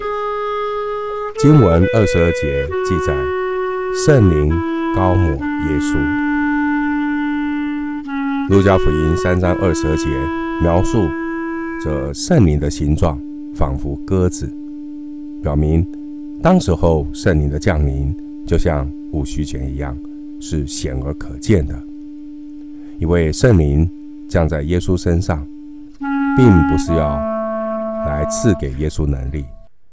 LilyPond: \new Staff \with { instrumentName = "clarinet" } { \time 4/4 \tempo 4 = 67 gis'4. a'8 b'4 fis'4~ | fis'4 e'4 d'2~ | d'4 cis'8 fis'4 e'4.~ | e'4. d'2~ d'8~ |
d'1~ | d'1~ | d'1~ | d'4 cis'4 a2 | }